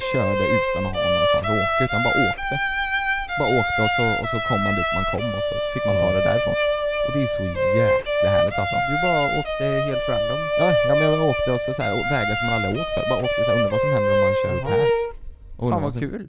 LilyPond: \new Staff \with { instrumentName = "violin" } { \time 4/4 \tempo 4 = 127 c''2 d''4 e''4 | f''4 g''2 f''4~ | f''4 e''2 d''4~ | d''1 |
c''4 d''4 f''2 | dis''4 d''2.~ | d''4 f''2 dis''4 | d''4 c''2 ais'4 | }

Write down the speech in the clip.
körde utan att ha någonstans att åka, utan bara åkte. Bara åkte och så, och så kom man dit man kom och så fick man ta Ja. det därifrån. Och det är så jäkla härligt alltså. Du bara åkte helt random. Ja, ja men jag åkte och så, så här, och vägar som man aldrig åkt för. Bara åkte så här, undrar vad som händer om man kör upp Jaha. här. Och Fan vad som, kul.